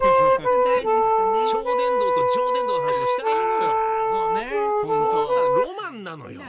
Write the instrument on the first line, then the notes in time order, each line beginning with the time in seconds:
saxophone
0.00 C5
0.43 B4
0.82 A4
1.63 B4
3.21 A4
4.49 G#4
4.85 A4
5.26 B4